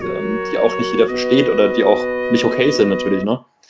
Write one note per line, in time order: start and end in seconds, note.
0.00 1.08 F#3
0.00 3.24 F#4
0.00 1.09 A#4
0.00 1.07 C#5
1.07 3.24 B3
1.07 3.24 B4
1.07 3.24 D#5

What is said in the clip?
ähm, die auch nicht jeder versteht oder die auch nicht okay sind natürlich. Ne?